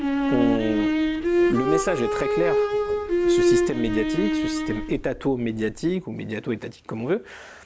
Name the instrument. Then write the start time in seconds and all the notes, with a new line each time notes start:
viola
0.00 C#4
0.58 D#4
1.23 F4
1.54 G4
1.85 G#4
3.08 F4
3.71 D#4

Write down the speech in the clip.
on, le message est très clair. Ce système médiatique, ce système étato-médiatique ou médiato-étatique comme on veut,